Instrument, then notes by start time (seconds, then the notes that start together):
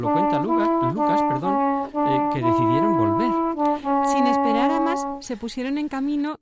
saxophone
0.00 D4
0.45 E4
0.93 D4
1.39 C#4
1.91 D4
2.38 E4
3.54 D4
3.79 C#4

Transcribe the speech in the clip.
lo cuenta Lucas, Lucas perdón, eh, que decidieron volver. Sin esperar a más, se pusieron en camino